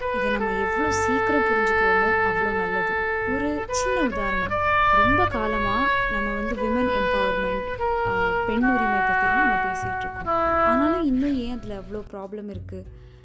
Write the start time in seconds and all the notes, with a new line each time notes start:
0.00 B4
0.39 A4
3.68 B4
4.10 C#5
4.49 D5
5.31 C#5
6.56 B4
7.78 A#4
8.60 F#4
10.24 E4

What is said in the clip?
இதை நம்ம எவ்வளோ சீக்கிரம் புரிஞ்சுக்கிறோமோ அவ்வளோ நல்லது. ஒரு சின்ன உதாரணம். ரொம்ப காலமாக நம்ம வந்து விமன் எம்பவர்மெண்ட் பெண் உரிமை பற்றிலாம் நம்ம பேசிகிட்டு இருக்கோம் ஆனாலும் இன்னும் ஏன் அதில் அவ்வளோ ப்ராப்ளம் இருக்குது